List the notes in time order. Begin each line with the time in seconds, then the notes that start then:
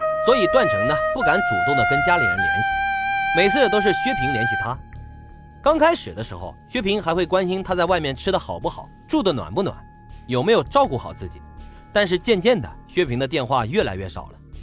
0.00 D#5
1.20 F5
2.36 G5
4.68 G#5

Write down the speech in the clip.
所以段成呢不敢主动的跟家里人联系，每次都是薛平联系他。刚开始的时候，薛平还会关心他在外面吃的好不好，住的暖不暖，有没有照顾好自己。但是渐渐的，薛平的电话越来越少了。